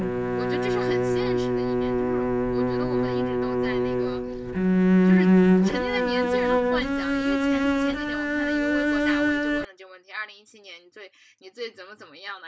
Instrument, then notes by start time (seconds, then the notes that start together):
cello
0.00 B2
4.54 F#3
5.72 B3
6.82 C#4
7.93 D4